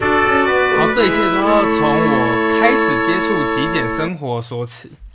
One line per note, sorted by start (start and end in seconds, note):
0.00 0.25 D4
0.00 0.95 F#4
0.00 0.46 A4
0.00 0.96 D5
0.27 0.47 C#4
0.46 0.71 B3
0.46 1.43 B4
0.74 0.98 A3
0.95 1.43 G#3
0.95 4.08 E4
0.95 1.44 E5
1.43 4.08 A3
1.43 4.08 A4
1.43 4.08 C#5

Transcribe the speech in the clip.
好，这一切都要从我开始接触极简生活说起。